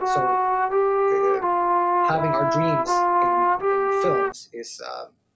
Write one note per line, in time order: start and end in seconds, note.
0.00 0.70 F#4
0.70 1.41 G4
1.41 2.14 F4
2.14 2.87 E4
2.87 3.59 F4
3.59 4.31 G4